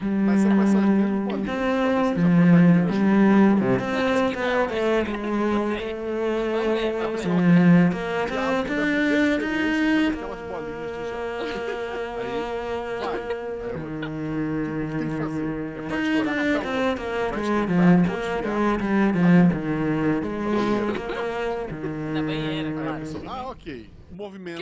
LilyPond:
\new Staff \with { instrumentName = "cello" } { \time 4/4 \tempo 4 = 83 g2 c'4 f4 | g4 c16 c'8. b8 a8 gis4 | a2 f4 ais8 c'8 | d'4 dis'4 ais2~ |
ais2. dis4~ | dis2 dis'8 d'8 c'8 ais8 | gis8 f8 ais8 gis8 g8 f8 dis4 | gis4 ais4 dis2 | }